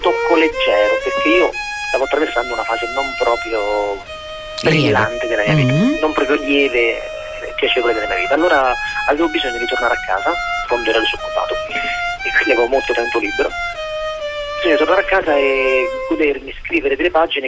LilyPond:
\new Staff \with { instrumentName = "violin" } { \time 4/4 \tempo 4 = 118 ais'4 c''4 cis''4 gis''4 | f''1 | dis''1~ | dis''2. f''4~ |
f''8 fis''8 gis''4 fis''2 | f''4 gis''4 dis''4 f''4 | g''4 gis''4 g''8 f''8 dis''4 | d''2 c''2 | }